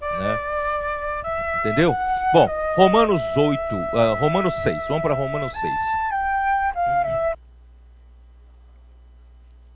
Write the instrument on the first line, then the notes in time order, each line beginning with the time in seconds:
flute
0.00 D5
1.23 E5
1.85 F#5
2.46 D#5
3.08 E5
5.53 A5
6.11 G5
6.74 F5
7.03 E5